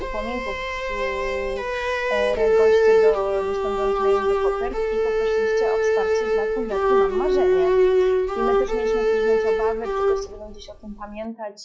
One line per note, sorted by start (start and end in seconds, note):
0.00 1.57 C5
1.57 2.36 B4
2.36 3.14 A4
3.14 4.72 G4
4.73 6.70 A4
6.71 7.10 G4
7.10 8.28 F#4
8.28 8.67 G4
8.68 9.84 A4
9.84 10.24 G4